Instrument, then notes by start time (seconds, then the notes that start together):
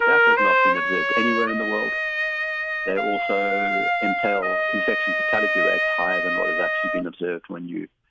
trumpet
0.00 A#4
0.37 C5
0.74 C#5
1.46 D#5
2.96 F5
4.41 D#5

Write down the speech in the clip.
That has not been observed anywhere in the world. They also entail infection fatality rates higher than what has actually been observed when you